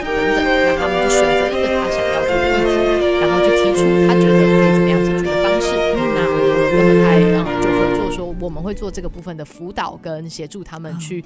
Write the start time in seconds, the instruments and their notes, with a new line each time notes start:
0.00 cello D#4, viola G4, violin A#4 G5
0.44 violin C5
0.76 cello B3, violin D5 F5
1.50 cello C4, violin C5 D#5
1.89 cello A#3
2.27 cello A3, viola F4, violin F5
2.64 violin D#5
3.00 cello A#3, violin A#4 D5
3.74 cello F3, violin A4 C5
5.24 cello A#3, violin A#4 D5
5.62 violin D#5
5.95 cello D#3, viola G4, violin C5
6.68 cello F3, viola F4, violin A4
7.09 viola D#4
7.43 cello A#2, viola D4, violin F4 A#4